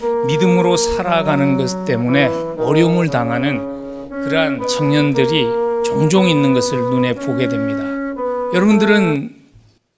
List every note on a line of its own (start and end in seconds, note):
0.00 1.02 A#3
1.03 2.05 F#3
2.06 2.55 E3
2.55 3.05 D#3
3.05 4.06 C#3
4.09 4.58 C#4
4.58 5.08 B3
5.13 6.12 A#3
6.12 7.13 B3
7.14 8.15 C#4
8.15 8.66 B3
8.67 9.16 A3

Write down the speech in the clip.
믿음으로 살아가는 것 때문에 어려움을 당하는 그러한 청년들이 종종 있는 것을 눈에 보게 됩니다. 여러분들은